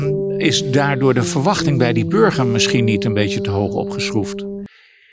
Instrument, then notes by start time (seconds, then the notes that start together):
tuba
0.00 G3
1.16 F3
1.55 E3
2.33 G3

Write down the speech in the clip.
is daardoor de verwachting bij die burger misschien niet een beetje te hoog opgeschroefd?